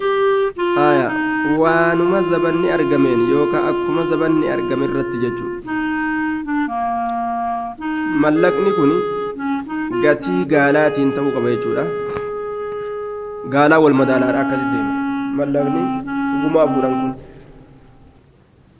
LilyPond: \new Staff \with { instrumentName = "clarinet" } { \time 4/4 \tempo 4 = 112 g'4 f'4 dis'4 f'4~ | f'1~ | f'2~ f'8 dis'4. | d'8 ais2 dis'4 gis'8~ |
gis'4. cis'8 dis'8 f'8 cis'8 gis'8~ | gis'1~ | gis'2 cis'2~ | cis'4 c'4 cis'4 c'4 | }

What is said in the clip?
aya waanuma zabanni argameen yookaan akkuma zabanni argame irratti jechuudha mallaqni kun gatii gaalaatiin ta'uu qaba jechuudha gaalaa wal madaalaadha akkasitti deema mallaqni gumaa fuudhan kun